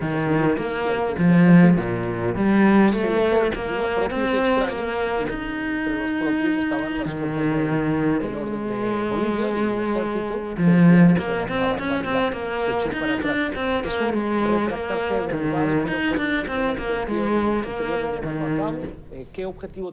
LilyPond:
\new Staff \with { instrumentName = "cello" } { \time 4/4 \tempo 4 = 102 dis4 ais4 f4 ais,4 | g4 a4 ais4 c'4 | ais4 dis'2. | dis2 gis2~ |
gis2 f4 ais8 c'8 | cis'8 c'8 ais4 dis'8 d'8 c'8 ais8 | gis4 ais4 dis4 dis'8 d'8 | c'8 ais8 gis4 ais4 dis4 | }